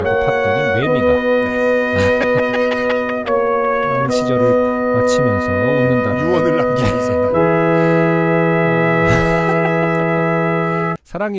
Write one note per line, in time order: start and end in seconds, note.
0.00 0.84 A#3
0.00 7.33 F#4
0.00 0.81 C#5
0.00 0.82 F#5
0.82 3.24 B3
0.82 3.25 B4
0.82 3.25 D#5
3.24 4.05 A#3
3.24 4.06 C#5
3.24 4.07 C#5
4.05 7.29 B3
4.05 10.96 B4
4.05 7.33 D#5
7.32 10.96 E3
7.32 10.96 G#4
7.32 10.96 E5